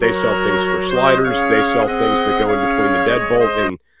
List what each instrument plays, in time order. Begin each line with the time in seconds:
0.00 bassoon F#3, clarinet F#4, oboe A#4, flute C#5
0.89 oboe C5, flute D#5
1.23 bassoon C#4, clarinet G#4, oboe C#5, flute F5
1.85 bassoon C4, oboe D#5, flute F#5
2.47 bassoon C#4, oboe C#5, flute F5
3.08 bassoon G#3, flute D#5
3.39 oboe C5
3.58 clarinet F#4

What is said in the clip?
they sell things for sliders. They sell things that go in between the deadbolt and